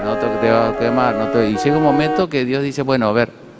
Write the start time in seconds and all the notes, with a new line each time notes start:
0.00 C4 G#4 D#5 G#5
0.74 C#4 C#5 E5
1.51 D#4 F#4 A#4 F#5